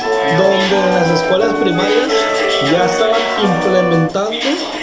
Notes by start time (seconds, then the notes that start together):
0.00 A3 E4 C#5 A5
0.68 B3 D4 B4 G5
1.04 C#4 E4
1.39 D4 F#4 A4 F#5
1.73 G#4 B4
2.04 A3 A4 C#5 E5
2.40 G4
2.73 A#3 F#4 F#5
3.11 E5
3.39 B3 B4 D5